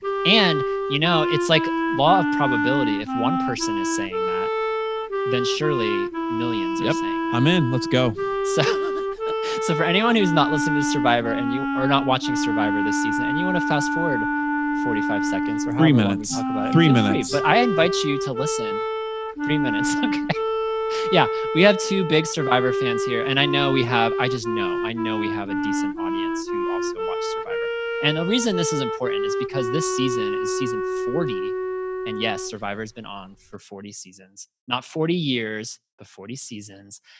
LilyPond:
\new Staff \with { instrumentName = "clarinet" } { \time 4/4 \tempo 4 = 59 g'4 f'8 e'8 d'4 c'8 e'8 | a'4 g'8 f'8 e'2 | g'4 a'4 d'4 cis'4 | d'1 |
c'4 g'4 a'4 d'4 | a'2 g'4 f'8 g'8 | f'8 e'8 d'8 e'8 f'8 a'8 ais'4 | a'8 g'8 fis'2. | }